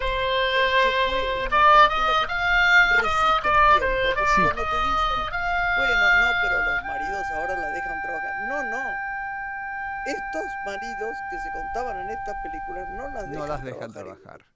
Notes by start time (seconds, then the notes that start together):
0.00 C5
1.51 D5
1.89 D#5
2.28 F5
3.03 D#5
3.43 D5
3.80 C5
4.15 D5
4.56 D#5
5.31 F5
6.82 G5